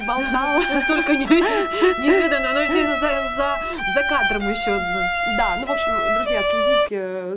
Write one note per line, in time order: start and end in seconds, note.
0.00 1.25 G5
1.26 3.76 E5
3.77 4.40 G5
4.40 5.65 F5
5.66 6.26 E5
6.26 6.88 D5